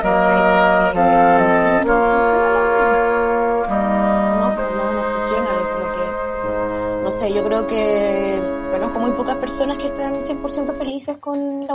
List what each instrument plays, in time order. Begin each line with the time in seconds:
0.00 bassoon F#3, clarinet A#3, oboe A#4, flute D#5
0.92 bassoon F3, clarinet C4, oboe A4, flute F5
1.38 flute D#5
1.83 bassoon A#3, clarinet A#3, oboe F4, flute C#5
3.67 bassoon G3, oboe D#4, flute D#5
4.54 bassoon G#3, clarinet G#3, flute C5
6.42 bassoon G#2
7.28 bassoon C#3, oboe E4, flute C#5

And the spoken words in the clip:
¿cachai? Porque en sí no funciona la UNO. No, pues no, no funciona y como que, no sé, yo creo que conozco muy pocas personas que están 100% felices con la